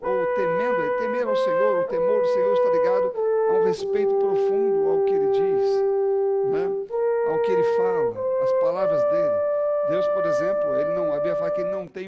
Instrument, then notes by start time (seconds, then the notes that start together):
horn
0.01 B4
1.25 C5
1.89 B4
3.14 A4
3.78 G4
6.89 A#4
8.15 C5
8.76 D5